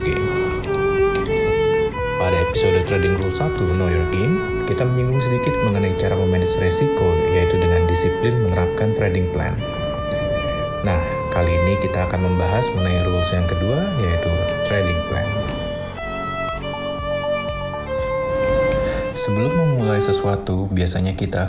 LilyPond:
\new Staff \with { instrumentName = "violin" } { \time 4/4 \tempo 4 = 94 fis'4 g'4 a'4 b'4 | a'8 g'8 fis'2. | b'4 a'2.~ | a'2. d''4~ |
d''4 c''2 ais'4 | dis''4 d''2.~ | d''4 e''4 d''2 | c''2 b'4 g'4 | }